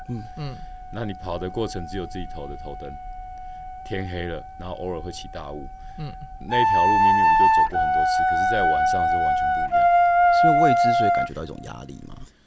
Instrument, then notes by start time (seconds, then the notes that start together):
flute
0.00 F#5
6.50 A5
7.72 F#5
9.70 F5